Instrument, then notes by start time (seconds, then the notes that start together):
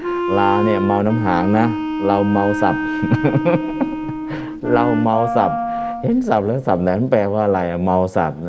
clarinet
0.00 F4
1.06 D#4
4.59 D4
5.07 A#3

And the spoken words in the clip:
ลาเนี่ยเมาน้ำหางนะเราเมาสับเราเมาสับเห็นสับแล้วสับไหนมันแปลว่าอะไรเมาสับ